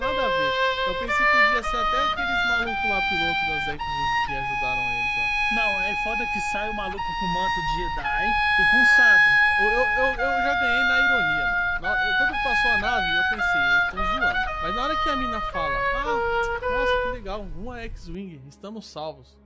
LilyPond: \new Staff \with { instrumentName = "oboe" } { \time 4/4 \tempo 4 = 112 c''2 d''4 dis''4 | f''4 g''2 ais''4 | gis''1~ | gis''4 ais''2 gis''4~ |
gis''2. f''4~ | f''2 fis''4 gis''4 | fis''4 f''4 dis''8 f''16 fis''16 dis''4~ | dis''4 cis''4 ais'4 b'4 | }